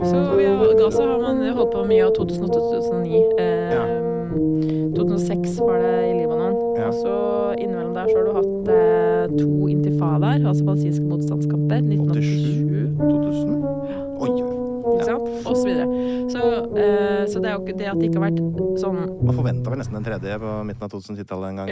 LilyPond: \new Staff \with { instrumentName = "tuba" } { \time 4/4 \tempo 4 = 97 f8 g8 a8 ais8 c'8 ais8 a8 f8 | ais4 a4 ais4 dis4 | f4 ais2.~ | ais4 a8 g8 a4 d4~ |
d1~ | d4 d'4 cis'4 b4 | ais4 b4. ais8 gis4 | fis4 e4 fis4 b,4 | }